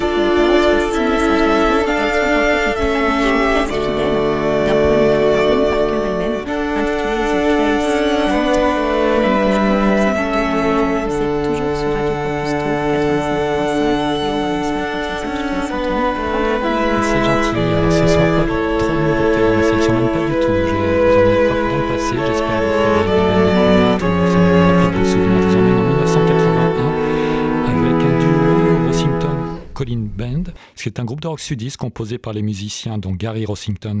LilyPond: <<
  \new Staff \with { instrumentName = "violin" } { \time 4/4 \tempo 4 = 65 d''4 e''4 f''4 e''4 | d''2. fis''4~ | fis''2 e''2 | fis''1~ |
fis''2 e''4 d''4 | cis''2 b'2 | cis''4 d''4 cis''4 a'4~ | a'2 gis'2 | }
  \new Staff \with { instrumentName = "violin" } { \time 4/4 a'2.~ a'8 g'8 | fis'2. a'4~ | a'4 b'2 a'4~ | a'1~ |
a'4 b'2 gis'4 | a'2 b'2 | a'2 gis'4 fis'4~ | fis'2 e'2 | }
  \new Staff \with { instrumentName = "viola" } { \time 4/4 f'4 e'4 d'4 cis'4 | a2. d'4~ | d'2. cis'4 | d'1~ |
d'2 e'2~ | e'1~ | e'4 a8 b8 cis'2~ | cis'4 b2. | }
  \new Staff \with { instrumentName = "cello" } { \time 4/4 d'4 cis'4 d'4 a4 | d2. d'4~ | d'8 cis'8 b8 a8 g4 a4 | d1 |
d'8 cis'8 b8 a8 gis4 e4 | a2 gis2 | a8 gis8 fis4 f4 fis4 | e4 dis4 e2 | }
>>